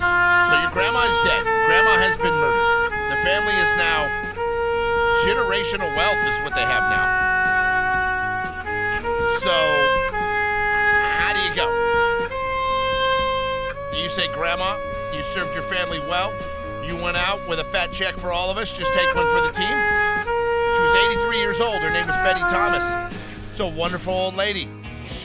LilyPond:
\new Staff \with { instrumentName = "oboe" } { \time 4/4 \tempo 4 = 83 f'4 ais'4 a'4 ais'4 | gis'2 ais'2 | gis'4 fis'2. | gis'8 ais'8 c''4 gis'2 |
ais'4 c''2 cis''4~ | cis''1~ | cis''2 c''8 ais'8 gis'4 | ais'2 gis'8 fis'8 f'4 | }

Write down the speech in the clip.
So your grandma is dead. Grandma has been murdered. The family is now generational wealth is what they have now. So, how do you go? You say, Grandma, you served your family well. You went out with a fat check for all of us. Just take one for the team. She was 83 years old. Her name was Betty Thomas. It's a wonderful old lady.